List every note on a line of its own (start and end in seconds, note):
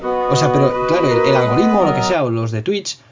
0.00 1.08 B3
0.00 0.71 B3
0.00 0.71 F#4
0.00 2.14 D#5
0.71 1.42 F#4
0.71 1.78 B4
1.08 1.43 A#3
1.43 1.79 G#3
1.43 2.15 B3
1.80 2.15 F#3
1.80 2.15 A#4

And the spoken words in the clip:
o sea, pero claro, el, el algoritmo o lo que sea, o los de Twitch,